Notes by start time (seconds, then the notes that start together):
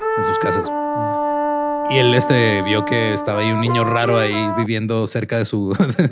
0.00 A4
0.64 D4
3.32 E4
3.68 F4
4.02 G4
4.32 E4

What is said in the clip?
en sus casas. Y él este, vio que estaba ahí un niño raro ahí viviendo cerca de su,